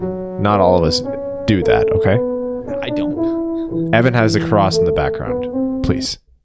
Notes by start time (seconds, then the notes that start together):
0.00 F#3
0.51 B3
1.04 C#4
1.61 A3
2.11 B3
2.67 C#4
2.88 D4
3.17 E4
3.71 E3
3.97 F#3
4.20 E3
4.71 A3
5.26 B3
5.52 C4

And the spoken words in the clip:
Not all of us do that, okay? I don't. Evan has a cross in the background. Please.